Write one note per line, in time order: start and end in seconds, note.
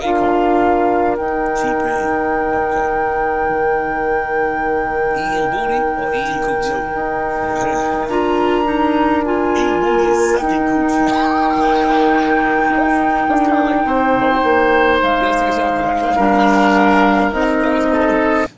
0.00 1.18 D4
0.00 1.17 F4
0.00 13.85 A#4
0.00 1.16 F5
1.16 8.09 D#4
1.16 3.49 D#4
1.16 8.08 G5
3.49 6.93 D#3
6.93 8.08 D#4
8.08 9.81 D4
8.08 8.64 F4
8.08 9.24 A#5
8.64 9.22 D#4
9.24 10.40 F4
9.24 10.37 G#5
9.82 10.40 A#3
10.37 11.55 D#4
10.37 16.18 D#4
10.37 14.99 G5
11.55 12.69 D#3
12.69 13.26 D#4
13.28 13.85 D4
13.85 14.42 C4
13.85 16.16 C5
14.43 15.01 A#3
15.02 16.17 G#3
15.02 17.32 F5
16.16 17.32 G3
16.16 17.32 D4
16.16 17.89 A#4
17.32 18.46 C4
17.32 18.46 D#4
17.32 18.46 D#5
17.93 18.46 A4